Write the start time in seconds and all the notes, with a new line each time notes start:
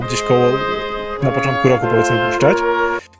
0.00 G#3 G#4 C5 D#5
1.17 C#3 C#5 F5
1.80 A3 F4 C5
2.37 A#3 A#4 C#5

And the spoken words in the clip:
gdzieś koło na początku roku powiedzmy puszczać.